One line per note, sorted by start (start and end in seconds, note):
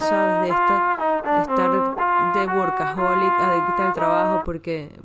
0.00 0.49 D#4
0.49 0.98 F4
0.98 1.23 D#4
1.24 1.47 D4
1.47 1.97 C4
1.98 2.46 F4
2.46 2.96 F#4
2.97 3.96 F4
3.97 4.45 D#4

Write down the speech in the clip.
¿sabes? De esta, estar de workaholic, adicta al trabajo porque,